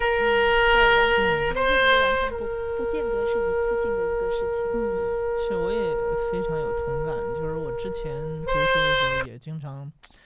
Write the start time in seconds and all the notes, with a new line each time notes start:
0.00 A#4
1.55 C5
2.31 A#4
8.46 C5